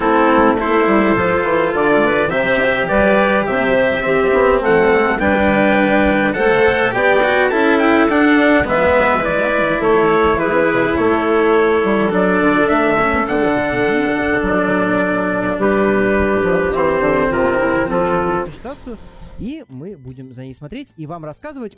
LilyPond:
<<
  \new Staff \with { instrumentName = "trumpet" } { \time 4/4 \tempo 4 = 104 a'4 c''2 d''4 | e''4 d''4 e''2 | fis''4 g''2 fis''4 | g''4 a''8 g''8 fis''4 e''4 |
d''4 cis''4 b'4 cis''4~ | cis''4 d''4 e''4 fis''4~ | fis''4 d''2 b'4~ | b'4 c''4 ais'4 a'4 | }
  \new Staff \with { instrumentName = "clarinet" } { \time 4/4 e'4 a'2~ a'8 b'8 | c''4 b'4 c''4 g'4 | a'4 b'2 c''4 | d''4 a'2 b'4~ |
b'4 a'4 gis'4 a'4~ | a'1~ | a'2. g'4~ | g'2 f'8 e'8 f'4 | }
  \new Staff \with { instrumentName = "cello" } { \time 4/4 c'4 e'4 f'2 | g'2. c'4~ | c'4 d'2 a'4 | g'8 fis'8 e'4 d'4 b4 |
e'1~ | e'4 d'4. cis'8 d'4~ | d'1~ | d'4 c'2. | }
  \new Staff \with { instrumentName = "bassoon" } { \time 4/4 a4. g8 f8 e8 d4 | c4 g4 c4 c'8 b8 | a4 g2 a4 | b4 cis'4 d'4 gis4~ |
gis4 a4 e4 a4~ | a8 g8 fis8 d8 a4 d4~ | d4 fis2 g4~ | g8 f8 e8 d8 c4 f4 | }
>>